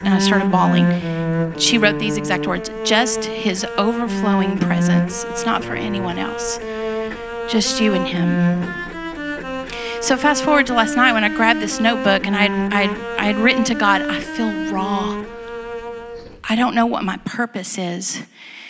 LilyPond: \new Staff \with { instrumentName = "cello" } { \time 4/4 \tempo 4 = 118 g4 f4 e4 d4~ | d4 a2 ais4 | g4 f4 ais4 ais,4 | ais4 a4 ais4 c'4 |
f4 f'8 e'8 d'8 c'8 ais4 | c'4 d'4 dis'4 c'4 | g4 gis8 ais8 c'4 d'4 | dis'4 gis4 ais2 | }